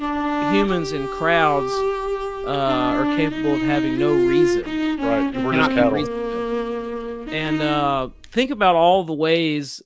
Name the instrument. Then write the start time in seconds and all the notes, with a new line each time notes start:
viola
0.00 D4
0.68 G4
2.66 D4
3.31 D#4
3.96 F4
4.66 D#4
4.98 C#4
5.33 C4
5.95 A#3
7.26 D#4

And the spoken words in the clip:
humans in crowds uh, are capable of having no reason. Right. We're cannot just cattle. reasoned with. And uh, think about all the ways.